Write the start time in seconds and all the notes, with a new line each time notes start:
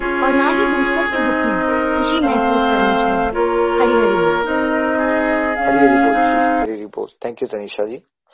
0.00 C#4 F4 G#4 C#5
1.10 C4 D#4 D#5
1.67 A#4
2.21 A3 C4 C5 F5
3.32 A#3 F4 A#4 C#5
4.42 C4 D#4 D#5
4.98 G#4
5.55 C#4 F5
6.11 C4 D#4